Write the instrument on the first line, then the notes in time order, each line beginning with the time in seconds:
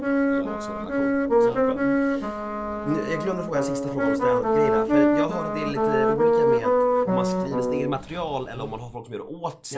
bassoon
0.00 C#4
0.44 G#3
0.87 C#4
1.29 A#3
1.55 C4
1.74 C#4
2.21 G#3
3.51 C#3
3.96 C#4
4.19 B3
4.42 A3
4.87 D4
5.28 G#3
5.74 A3
6.16 A#3
6.62 B3
7.05 F#3
7.48 B2